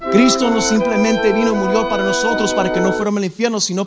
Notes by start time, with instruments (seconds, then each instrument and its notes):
0.00 bassoon C4, horn E4, saxophone G4, oboe E5
0.39 saxophone A4, oboe F#5
0.75 bassoon B3, saxophone B4, oboe G5
1.14 bassoon A3
1.53 bassoon B3, oboe F#5
2.26 bassoon B2, horn D#4
2.68 saxophone A4